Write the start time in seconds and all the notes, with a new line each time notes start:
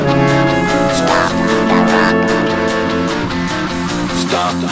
0.00 C#3 E4 G#4 C#5
0.66 C#4 E5
0.96 B3 D#4
1.28 A3 E4 A4 C#5